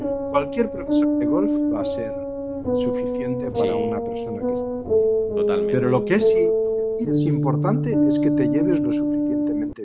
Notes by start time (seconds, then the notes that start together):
0.00 C#4
0.87 D4
1.76 C#4
2.64 B3
3.53 A#3
4.40 B3
4.88 A3
5.29 G#3
6.18 A3
7.04 D3
7.91 D4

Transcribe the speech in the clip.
Cualquier profesor de golf va a ser suficiente para una persona que Totalmente. Pero lo que, sí, lo que sí es importante es que te lleves lo suficientemente